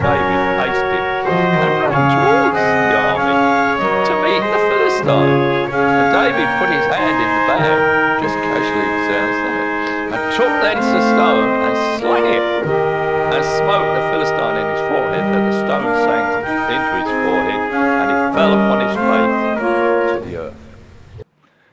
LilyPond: <<
  \new Staff \with { instrumentName = "clarinet" } { \time 4/4 \tempo 4 = 95 cis''2 dis''4 f''4 | fis''4 f''4 dis''2 | cis''4 f''4 g''4 gis''4 | g''4 gis''2. |
g''4 f''4 dis''4 d''4 | dis''1~ | dis''4 f''4 g''4 gis''4 | f''4 dis''4 f''8 dis''8 cis''4 | }
  \new Staff \with { instrumentName = "trumpet" } { \time 4/4 ais'2 c''4 cis''4 | dis''4 cis''2 c''4 | gis'4 cis''2 c''4 | ais'4 c''2. |
ais'4 c''2 ais'4~ | ais'1~ | ais'2. gis'4~ | gis'4 ais'4 c''4 ais'4 | }
  \new Staff \with { instrumentName = "saxophone" } { \time 4/4 cis'4 fis'2 gis'4~ | gis'2 ais'4 gis'8 fis'8 | f'4 gis'4 ais'4 dis'4~ | dis'1~ |
dis'8 d'8 c'2 f'4 | g'1~ | g'4 d'4 dis'2 | cis'2 c'4 f'4 | }
  \new Staff \with { instrumentName = "double bass" } { \time 4/4 fis2 f8 dis8 cis8 cis'8 | c'4 cis'4 fis4 gis4 | cis4 cis'4 ais4 dis'4 | dis4 gis2. |
dis'4 a2 ais4 | dis1 | g4 ais4 dis'4 c'4 | cis'4 g4 a4 ais4 | }
>>